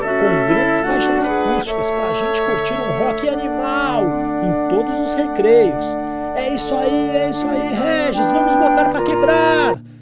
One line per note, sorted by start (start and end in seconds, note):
0.00 0.84 C#4
0.00 0.45 F#4
0.00 1.22 A4
0.00 0.83 E5
0.46 0.84 E4
0.83 1.64 D4
0.83 1.24 F#4
0.83 1.64 F#5
1.23 1.63 G#4
1.23 1.63 B4
1.63 3.26 A3
1.63 8.12 A4
1.63 3.27 C#5
1.63 3.25 E5
3.25 6.51 D4
3.25 9.74 D5
3.25 8.12 F#5
6.54 7.31 D3
7.31 7.72 D4
7.75 8.15 C4
8.12 8.96 B3
8.12 8.94 D4
8.12 8.93 G5
8.94 9.74 A#3
8.94 9.74 F4
8.94 9.74 A#5